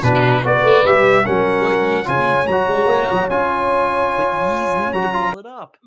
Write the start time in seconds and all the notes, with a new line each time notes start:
0.00 B2 D4 F#4 B4
0.43 B3 F#4 B4 D5
0.63 A3
0.84 G3 G4 E5
1.24 F#3 C#4 A#4 F#5
2.05 C#3 F4 C#5 G#5
2.47 F#3 F#4 A#5
2.67 G#3
2.86 A#3
3.11 F#3
3.29 C#4 F4 G#5
4.93 F#3 F#4 A#5
5.13 F4